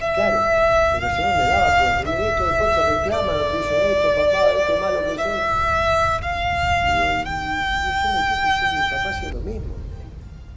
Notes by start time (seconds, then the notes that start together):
0.00 E5
1.00 F5
2.05 E5
3.11 D5
5.17 E5
6.21 F5
7.24 G5